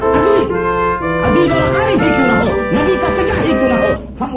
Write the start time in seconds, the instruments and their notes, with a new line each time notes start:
0.00 tuba A3, trombone C4, horn E4, trumpet A4
0.48 tuba F3, trombone F4, horn A4, trumpet C5
0.99 tuba E3, horn B4, trumpet D5
1.25 tuba D3
1.46 tuba C3, trombone G4, horn C5, trumpet E5
1.72 trumpet F5
1.85 trumpet G5
1.97 tuba F3, trombone A4, horn D5, trumpet F5
2.21 horn C5
2.45 tuba G3, trombone G4, horn B4, trumpet D5
3.45 tuba C4, horn C5, trumpet D#5